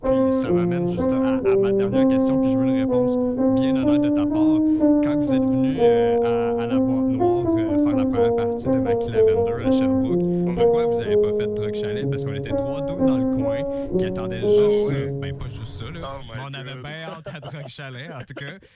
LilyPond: \new Staff \with { instrumentName = "tuba" } { \time 4/4 \tempo 4 = 125 c'4 f4 c'4 g4 | c'2 b4 c'4 | d'4 dis'4 d'4 c'4 | ais2 c'4 f'8 e'8 |
d'8 c'8 ais4 c'8 ais8 a8 ais8 | c'4 f4 ais4 gis4~ | gis4 cis4 cis'4 c'4 | cis'4 fis4 gis4 cis4 | }